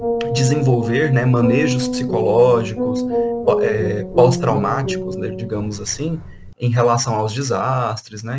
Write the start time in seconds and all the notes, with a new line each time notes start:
0.00 A#3
1.39 B3
2.07 F#3
2.76 B3
3.10 A#3
3.44 G#3
3.79 F#3
4.14 F3
4.48 C#3
4.84 F#3